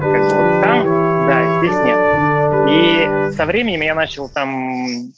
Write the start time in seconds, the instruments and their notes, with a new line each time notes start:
0.00 tuba G3, trombone D4, horn G4, trumpet B4
0.39 tuba F3
0.81 tuba E3, trombone E4, trumpet C#5
1.65 tuba F#3, trombone D4, horn A4, trumpet D5
2.12 tuba D3
2.51 tuba G3, trumpet B4
2.92 horn G4